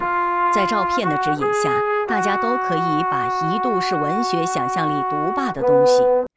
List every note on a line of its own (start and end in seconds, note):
0.00 1.02 F4
1.02 1.37 F#4
1.40 2.07 G#4
2.07 5.56 F#4
5.59 6.27 B3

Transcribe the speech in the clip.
在照片的指引下，大家都可以把一度是文学想象力独霸的东西——